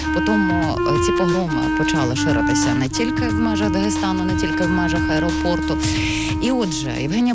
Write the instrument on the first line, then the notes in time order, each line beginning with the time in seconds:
clarinet
0.00 D#4
0.74 F4
1.44 D#4
2.13 D4
2.90 D#4